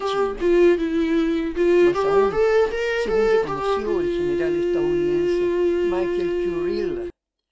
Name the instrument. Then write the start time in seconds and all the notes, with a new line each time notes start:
viola
0.00 G4
0.40 F4
0.78 E4
1.55 F4
1.93 G4
2.32 A4
2.71 A#4
3.08 A4
3.47 G4
3.85 F4